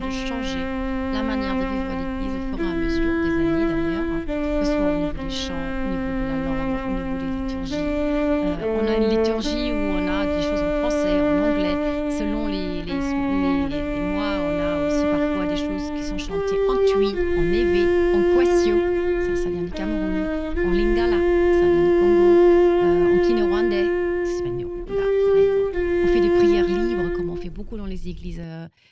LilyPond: \new Staff \with { instrumentName = "viola" } { \time 4/4 \tempo 4 = 70 c'2. e'4~ | e'4 d'4 c'2~ | c'4 d'4 a4 d'4~ | d'2. cis'4 |
d'2. g'4 | f'2. dis'4 | f'1~ | f'4 g'4 f'2 | }